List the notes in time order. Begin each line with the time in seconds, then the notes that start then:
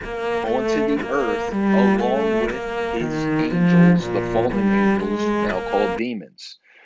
0.03 A#3
0.47 A3
1.02 A#3
1.52 G3
1.99 A3
2.50 A#3
3.00 D#3
3.51 F3
3.99 A#2
4.52 G3
5.00 G#3
5.51 A#3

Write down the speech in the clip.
onto the earth along with his angels, the fallen angels, now called demons.